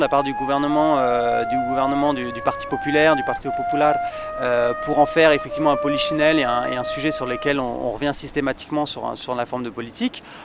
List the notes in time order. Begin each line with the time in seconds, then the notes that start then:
0.00 G#5
0.68 F5
2.04 C#5
2.70 G5
3.44 F5
4.10 D#5
5.48 D5
6.17 D#5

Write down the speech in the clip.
la part du gouvernement, euh, du, gouvernement du, Parti populaire, du Parti populaire, euh, pour en faire effectivement un polichinelle et un, et un sujet sur lequel on, revient systématiquement sur, la forme de politique.